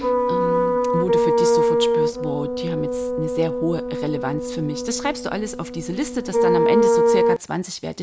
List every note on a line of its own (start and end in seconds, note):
0.00 1.05 B3
1.06 2.11 A#3
2.11 6.32 B3
6.32 7.36 A#3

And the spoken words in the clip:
ähm, wo du für dich sofort spürst, wow, die haben jetzt eine sehr hohe Relevanz für mich. Das schreibst du alles auf diese Liste, dass dann am Ende so circa 20 Werte